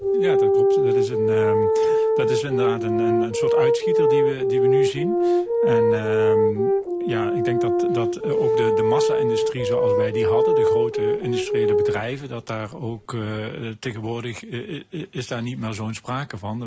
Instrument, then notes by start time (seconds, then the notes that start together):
horn
0.00 G4
1.09 A4
2.48 G4
2.75 F4
3.30 A#4
3.80 A4
4.38 G4
4.95 F4
5.46 A#4
6.01 A4
6.55 G4
6.86 F4
8.19 A4
9.56 B4
10.09 A4
10.91 G#4
11.21 F#4
11.45 G#4